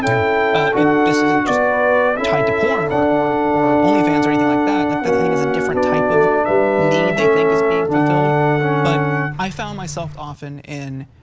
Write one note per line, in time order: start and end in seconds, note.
0.00 0.73 C#4
0.00 0.72 E4
0.00 1.43 A4
0.00 0.74 G5
0.72 1.46 D4
0.72 2.15 F#4
0.72 1.46 F#5
1.44 2.18 B3
1.44 2.16 B4
1.44 2.16 D5
2.16 2.89 C#4
2.16 2.89 E4
2.16 5.03 A4
2.16 2.87 E5
2.89 5.03 D4
2.89 5.01 D4
2.89 5.75 F#5
5.01 5.73 A#3
5.01 5.72 C#4
5.01 6.45 F#4
5.72 6.10 B3
5.72 7.15 D4
5.72 6.44 D5
6.10 6.46 A3
6.44 7.18 G3
6.44 7.16 B4
6.44 7.87 E5
7.17 7.87 A3
7.17 7.88 C#4
7.17 9.33 A4
7.87 9.30 D3
7.87 8.59 D4
7.87 9.35 F#5
8.59 9.31 C#4